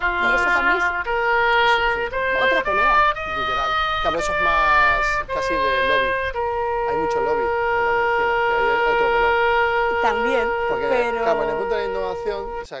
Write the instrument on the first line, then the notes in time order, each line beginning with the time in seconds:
oboe
0.00 F4
1.05 A#4
2.11 C5
2.64 D5
3.14 D#5
4.18 D5
5.28 C5
6.33 A#4